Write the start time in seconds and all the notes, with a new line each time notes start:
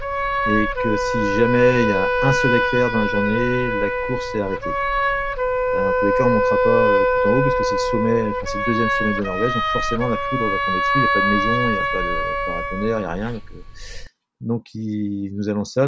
0.00 C#5
0.75 B4
4.61 C#5
5.36 B4
8.44 C#5
9.23 D#5
9.99 C#5